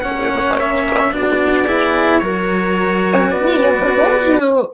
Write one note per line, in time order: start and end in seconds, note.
0.00 1.12 A#3
0.00 1.11 C#4
0.00 1.12 C#5
0.00 0.55 F#5
0.59 1.13 E5
1.11 2.21 B3
1.11 1.66 D4
1.11 1.64 F#4
1.11 2.18 D5
1.64 2.21 E4
1.64 2.19 G#4
2.18 3.30 F#3
2.18 4.39 F#4
2.18 3.30 A#4
2.18 3.27 C#5
3.30 4.39 B3
3.30 4.39 B4
3.30 4.39 D5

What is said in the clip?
я не знаю, якусь крапку логічно? Чи... Е, Ні, я продовжую.